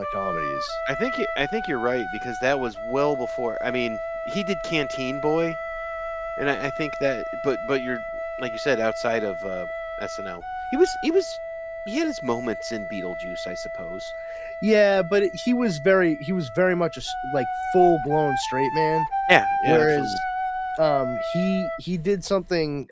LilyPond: \new Staff \with { instrumentName = "flute" } { \time 4/4 \tempo 4 = 88 d''4 e''4 fis''2 | e''1~ | e''1~ | e''2.~ e''16 fis''8.~ |
fis''16 e''2.~ e''8.~ | e''1~ | e''4 fis''4. g''8 a''4 | g''4 fis''4. e''4. | }